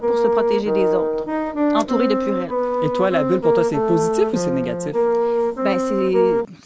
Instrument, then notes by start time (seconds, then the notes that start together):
bassoon
0.00 A#3
0.64 D#3
1.25 D#4
1.54 D4
1.87 C4
2.48 B3
3.09 C4
3.41 A#3
3.71 A3
4.32 F3
4.92 A#3
5.55 C4
6.12 A#3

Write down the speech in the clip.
pour se protéger des autres, entouré de purelles. Et toi, la bulle, pour toi, c'est positif ou c'est négatif? Ben c'est